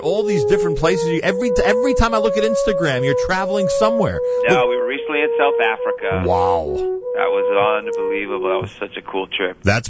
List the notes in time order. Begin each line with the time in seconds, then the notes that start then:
0.00 G#4
0.79 A#4
1.25 B4
2.05 C#5
2.89 B4
3.34 C#5
4.11 B4
4.95 A#4
5.76 B4
6.00 A#4
6.21 B4
6.62 F#4
7.01 B4
7.82 A#4
8.26 F#4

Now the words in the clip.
all these different places. You, every every time I look at Instagram, you're traveling somewhere. No, we were recently in South Africa. Wow, That was unbelievable. That was such a cool trip. that's